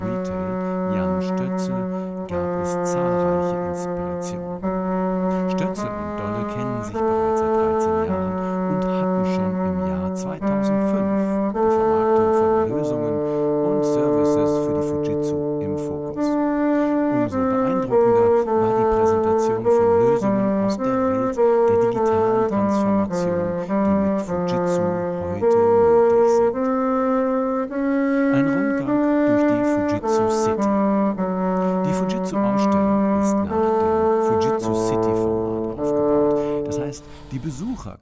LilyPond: \new Staff \with { instrumentName = "bassoon" } { \time 4/4 \tempo 4 = 52 fis2 f2 | fis4 gis4 a4 fis4~ | fis4 g4 a4 d4~ | d2 d'4 c'8 ais8 |
a4 ais8 g8 c'8 ais8 a8 g8 | f8 g8 f4 ais4 c'4 | cis'4 d'4 a8 g8 fis4 | g4 a4 a,4 d4 | }